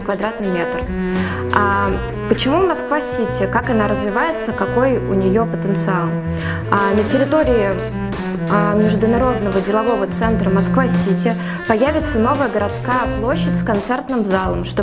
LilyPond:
\new Staff \with { instrumentName = "cello" } { \time 4/4 \tempo 4 = 140 gis8 ais8 b4 fis4 b,4 | b8 ais8 gis8 ais8 b2~ | b8 c'4 b8 a8 b4 b,8~ | b,8 e2. a8~ |
a8 d'8 cis'8 b8 a8 g8 fis8 e8~ | e8 f8 g8 a8 ais8 c'4 f8~ | f2. f'8 e'8 | d'8 c'8 ais4 c'4 f4 | }